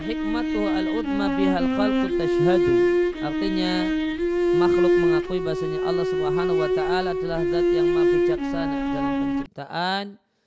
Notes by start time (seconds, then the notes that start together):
0.00 D#4
1.04 C#4
1.57 C4
2.08 F4
3.14 D#4
4.18 F4
5.24 F#4
7.36 F4
8.37 C#4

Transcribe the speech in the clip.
hikmatuhu al-uzma bihal khalqu tashhadu. Artinya makhluk mengakui bahasanya Allah Subhanahu wa taala adalah zat yang maha bijaksana dalam penciptaan,